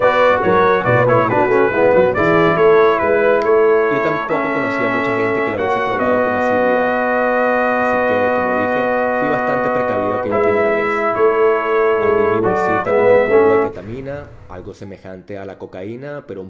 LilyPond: <<
  \new Staff \with { instrumentName = "trumpet" } { \time 4/4 \tempo 4 = 140 d''4 cis''4 d''8 cis''8 b'4~ | b'4 d''4 cis''4 b'4 | cis''2 e''2~ | e''4 fis''4 dis''2~ |
dis''1~ | dis''1 | e''2 cis''2~ | cis''4 d''4 e''2 | }
  \new Staff \with { instrumentName = "horn" } { \time 4/4 b'4 ais'4 b'4 fis'4 | e'8 fis'8 gis'4 a'4 b'4 | a'1~ | a'4 cis''4 b'2~ |
b'1~ | b'1~ | b'2 a'2~ | a'2 b'4 a'4 | }
  \new Staff \with { instrumentName = "trombone" } { \time 4/4 fis'2~ fis'8 e'8 d'8 cis'8 | b4 e'2.~ | e'2 cis'2~ | cis'4 fis'2.~ |
fis'1~ | fis'1 | e'1~ | e'4 fis'4 b4 cis'4 | }
  \new Staff \with { instrumentName = "tuba" } { \time 4/4 b4 fis4 b,4 b8 a8 | gis8 fis8 e4 a4 gis4 | a1~ | a4 ais4 b2~ |
b1~ | b1 | gis2 a2 | gis4 fis4 gis4 a4 | }
>>